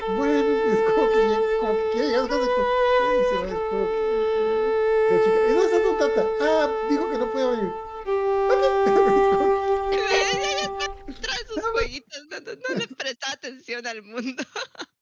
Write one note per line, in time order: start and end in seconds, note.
0.00 2.28 A4
2.28 3.43 B4
3.48 8.04 A4
8.04 10.92 G4